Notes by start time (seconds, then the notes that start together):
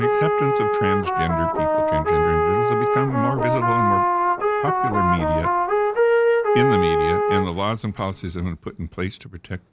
0.00 G#4
1.05 F#4
1.28 E4
1.55 D#4
2.04 G#4
3.11 C#4
3.39 D#4
3.60 F4
4.40 G#4
4.66 F#4
4.93 F4
5.19 D#4
5.43 F4
5.68 G#4
5.95 A#4
6.44 G#4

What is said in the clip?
acceptance of transgender people. Transgender individuals have become more visible in more popular media, in the media, and the laws and policies have been put in place to protect